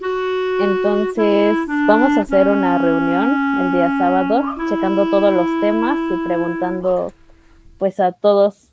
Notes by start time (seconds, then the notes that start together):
0.00 F#4
1.15 E4
1.67 D4
2.29 C#4
4.55 E4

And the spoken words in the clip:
Entonces, vamos a hacer una reunión el día sábado, checando todos los temas y preguntando pues a todos